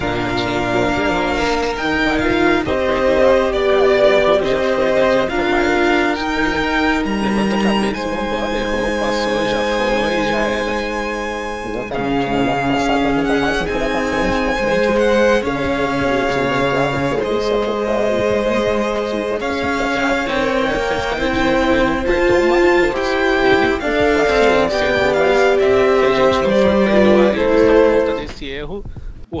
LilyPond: <<
  \new Staff \with { instrumentName = "violin" } { \time 4/4 \tempo 4 = 68 f''2 g''8 f''8 dis''4 | d''4 dis''4 f''4 g''4 | ais''4 gis''2.~ | gis''4. f''4. fis''8 gis''8~ |
gis''4 fis''8 f''2 dis''8~ | dis''2 f''4 g''4~ | g''4 a''4 g''4 f''4 | g''8 f''8 e''4 d''4 c''4 | }
  \new Staff \with { instrumentName = "violin" } { \time 4/4 ais'2. c''4 | d''4 c''4 ais'2~ | ais'4 c''2.~ | c''4. gis'2~ gis'8~ |
gis'8 c''4 cis''2 c''8~ | c''2 cis''2 | c''2. d''4~ | d''4. c''4 b'8 a'4 | }
  \new Staff \with { instrumentName = "viola" } { \time 4/4 d'2 dis'8 f'8 g'4~ | g'2 f'4 dis'4~ | dis'1~ | dis'4. cis'2 dis'8~ |
dis'8 gis'2.~ gis'8~ | gis'2. ais'4 | e'4 f'4 g'4 a'4 | g'2~ g'8 f'8 e'4 | }
  \new Staff \with { instrumentName = "cello" } { \time 4/4 ais,4 ais4 dis'4 c'4 | b4 c'4 d'4 dis'4 | g4 gis2.~ | gis4. cis4 cis'4 c'8~ |
c'8 gis4 cis'4 cis4 gis8~ | gis2 cis'4 c'8 ais8 | c'4 f'4 e'4 d'8 c'8 | b4 c'4 g4 a4 | }
>>